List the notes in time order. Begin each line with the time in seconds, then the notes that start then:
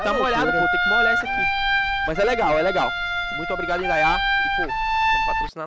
0.00 D#5
0.43 F5
1.24 G5
2.14 F5
3.82 G5
4.68 A5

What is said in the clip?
é tá loucura. molhado, pô, tem que molhar isso aqui. Ah. Mas é legal, é legal. Muito obrigado, Indaiá. E, pô, vamos patrocinar